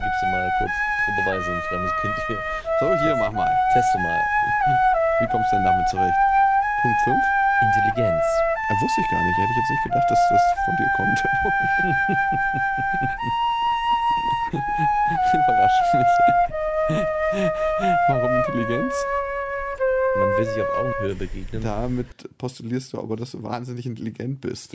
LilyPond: \new Staff \with { instrumentName = "flute" } { \time 4/4 \tempo 4 = 91 fis''4 gis''4 dis''2 | e''4 fis''4 gis''4 fis''8 e''8 | fis''4 g''4 gis''8. g''4~ g''16 | e''4 a''2 f''4 |
g''1 | ais''2 gis''4 fis''4 | f''4 dis''2 f''8 dis''8 | cis''2 c''4 cis''4 | }